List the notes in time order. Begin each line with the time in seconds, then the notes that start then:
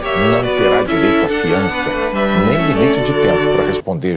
0.00 A#3 G4 C#5 E5
0.41 B3 F#4 B4 D5
0.85 C#4 E4 A4 E5
1.27 D4 F#5
1.48 C#4
1.69 B3 B4
1.92 A3
2.12 G3 E5
2.55 A3 C#4 A4
2.75 D5
2.97 D3 F#4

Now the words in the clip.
não terá direito à fiança, nem limite de tempo para responder